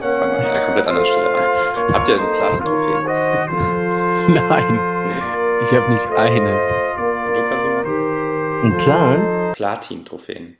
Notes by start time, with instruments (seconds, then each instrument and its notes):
0.00 tuba A#3, trombone C#4, horn C#5, trumpet F#5
0.43 trombone D#4
0.85 tuba A3, trombone F4, horn C5, trumpet F5
1.74 tuba A#3, horn A#4, trumpet C#5
2.17 trombone D#4, horn A4, trumpet C5
2.58 tuba D#3, trombone F4, horn A#4, trumpet C#5
3.02 trombone F#4, horn C5, trumpet D#5
3.47 tuba F3, trombone F4, horn A4, trumpet C5
5.20 tuba A#3, horn A#4, trumpet D5
6.07 tuba A3, horn C5, trumpet D#5
6.96 tuba A#3, horn A#4, trumpet D5
7.83 tuba D#3, trombone G4, trumpet C5
8.68 tuba F3, trombone F4, horn A4
9.13 trombone D#4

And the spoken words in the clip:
Fangen wir an einer komplett anderen Stelle an. Habt ihr denn Platin-Trophäen? Nein. Nee? Ich habe nicht eine. Und du, Kasuma? Ein Plan? Platin-Trophäen.